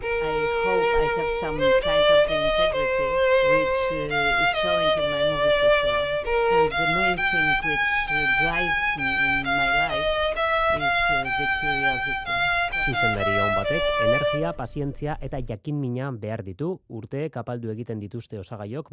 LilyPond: \new Staff \with { instrumentName = "violin" } { \time 4/4 \tempo 4 = 132 ais'2.~ ais'8 c''8 | d''4 dis''4 c''2~ | c''4 f''4 dis''4 d''4~ | d''4.~ d''16 ais'4 f''4 g''16~ |
g''8. gis''4 g''4 gis''4 g''16~ | g''8. f''4 dis''4 e''4 f''16~ | f''8. g''2~ g''16 f''4 | g''8 f''8 e''4 d''2 | }